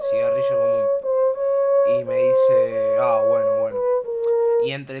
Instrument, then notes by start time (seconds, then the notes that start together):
horn
0.00 C#5
1.02 C5
1.35 C#5
2.05 C5
2.68 C#5
3.70 B4
4.04 A#4